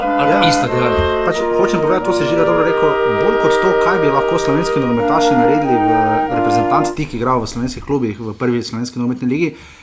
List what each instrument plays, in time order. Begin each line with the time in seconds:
0.00 bassoon G#3, clarinet D4, oboe B4, flute F5
0.65 bassoon A3, clarinet F#4, oboe C5, flute D#5
1.33 bassoon A#3, clarinet F4, oboe A#4
1.83 clarinet D#4
1.98 bassoon A#2, clarinet F4, flute D5
2.33 clarinet G4
2.48 clarinet G#4
2.64 bassoon D#3, clarinet G4, flute D#5
4.96 bassoon A#3, clarinet D4, flute F5
5.61 bassoon D#4, clarinet D#4, flute G5
6.27 bassoon D4, clarinet F4, flute F5